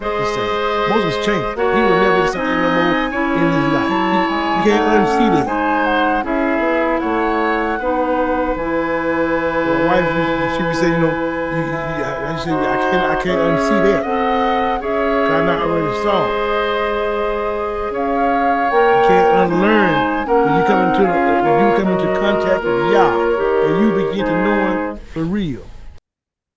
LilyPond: <<
  \new Staff \with { instrumentName = "flute" } { \time 4/4 \tempo 4 = 77 dis''2 fis''4 gis''4~ | gis''4 a''8 gis''8 fis''4 gis''8 fis''8 | e''4 fis''2 gis''4~ | gis''1 |
fis''4 e''4 fis''4 e''4 | dis''2. f''4 | g''4 gis''4 fis''4 f''4 | dis''4 cis''2 c''4 | }
  \new Staff \with { instrumentName = "oboe" } { \time 4/4 c''2 cis''4 dis''4 | cis''2. c''4 | gis'4 cis''4 b'2~ | b'1 |
c''4 cis''4 dis''4 cis''4 | c''2. cis''4~ | cis''4 c''4 ais'4 gis'8 cis''8 | ais'2. gis'4 | }
  \new Staff \with { instrumentName = "clarinet" } { \time 4/4 gis'2 fis'4 dis'4 | e'2 dis'8 cis'8 dis'4 | e'2 dis'4 e'4~ | e'1 |
fis'4 gis'4 a'4 gis'4~ | gis'1 | ais'4 dis'4 cis'8 dis'8 f'4 | fis'4 f'4 g'4 dis'4 | }
  \new Staff \with { instrumentName = "bassoon" } { \time 4/4 gis2 ais4 c'4 | cis'4 fis8 gis8 a4 gis4 | cis'8 b8 a4 b4 e4~ | e2. e'4 |
dis'4 cis'4 c'4 cis'4 | gis2. cis'4 | ais4 gis4 ais8 c'8 cis'8 ais8 | fis8 gis8 ais4 dis4 gis4 | }
>>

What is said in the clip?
the same. Moses was changed. He will never be the same no more in his life. He, you can't unsee that. My wife, she was saying, you know, you, you I said, I can't, I can't unsee that. God I already saw it. You can't unlearn when you come into uh, when you come into contact with Yah and you begin to know Him for real.